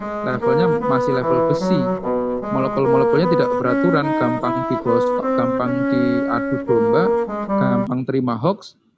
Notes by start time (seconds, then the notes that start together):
0.00 G#3
0.40 A#3
0.80 B3
1.21 E3
1.59 F#3
2.02 B2
2.41 G#3
2.83 A#3
3.21 B3
3.64 C#4
4.01 D#4
4.42 E4
4.84 B3
5.21 C4
5.64 C#4
6.66 A#3
7.27 G#3
7.47 G3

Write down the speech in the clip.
levelnya masih level besi molekul-molekulnya tidak beraturan, gampang digosok, gampang diadu domba, gampang terima hoax,